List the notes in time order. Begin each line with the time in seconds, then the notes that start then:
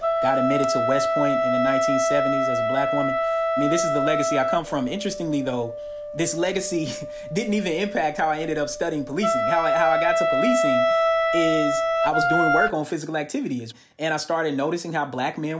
0.00 E5
4.61 D5
9.21 E5
12.11 F5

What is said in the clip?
got admitted to West Point in the 1970s as a black woman. I mean, this is the legacy I come from. Interestingly, though, this legacy didn't even impact how I ended up studying policing. How I, how I got to policing is I was doing work on physical activities and I started noticing how black men